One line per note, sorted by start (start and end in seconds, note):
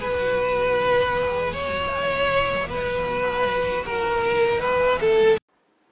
0.00 1.52 B4
1.52 2.68 C#5
2.69 3.84 B4
3.85 4.60 A#4
4.60 4.99 B4
5.00 5.38 A4